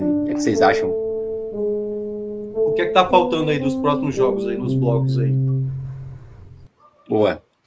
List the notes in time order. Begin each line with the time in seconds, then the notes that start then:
0.00 D4
0.52 A3
1.52 G#3
2.54 A3
3.09 B3
3.59 C4
4.15 G3
4.63 C3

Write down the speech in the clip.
O que, é que vocês acham? O que é que tá faltando aí dos próximos jogos aí, nos blocos aí? Boa.